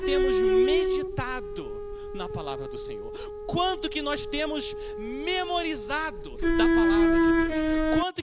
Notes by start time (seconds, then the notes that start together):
0.00 F#4
1.07 G#4
6.42 E4
7.49 D#4